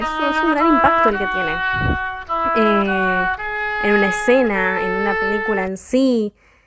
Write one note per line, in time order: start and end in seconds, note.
0.00 0.56 D#4
0.58 1.12 E4
1.12 2.25 F#4
2.27 2.84 E4
2.86 3.37 F#4
3.37 4.50 G#4
4.53 5.67 A4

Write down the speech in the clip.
Es, un gran impacto el que tiene. Eh, en una escena, en una película en sí.